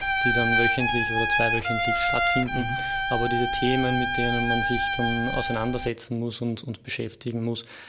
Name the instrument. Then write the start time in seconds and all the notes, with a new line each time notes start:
violin
0.00 G5
0.79 G#5
1.63 F5
2.47 G5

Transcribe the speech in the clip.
die dann wöchentlich oder zweiwöchentlich stattfinden. Mhm. Aber diese Themen, mit denen man sich dann auseinandersetzen muss und, und beschäftigen muss,